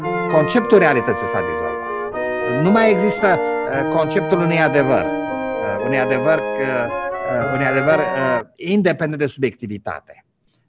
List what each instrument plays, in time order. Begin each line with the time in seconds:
0.00 tuba F3, trombone F4, horn A4, trumpet F5
0.29 trumpet D#5
0.54 tuba A#3, horn A#4, trumpet D5
1.86 horn G#4
2.12 tuba B3, trombone D#4, horn F#4, trumpet D#5
2.39 tuba A#3
2.64 tuba G#3, horn B4, trumpet F5
3.17 tuba A#3, trombone D4, horn A#4
3.71 tuba D#3, trombone D#4, trumpet G5
4.77 tuba D#4
5.02 tuba D4
5.27 tuba C4, horn C5
5.53 tuba A#3
5.78 tuba G#3, trumpet G#5
6.84 tuba C#4, trombone F4, horn C#5
7.11 trombone F#4, trumpet E5
7.39 tuba C#3, trombone G#4, trumpet F5
7.88 tuba F#3, trombone F#4, trumpet A#5
8.18 trombone F4